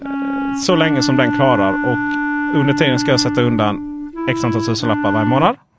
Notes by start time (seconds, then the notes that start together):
0.00 C#4
0.66 D4
4.13 E4
4.78 D4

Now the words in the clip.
så länge som den klarar. Och under tiden ska jag sätta undan x antal tusenlappar varje månad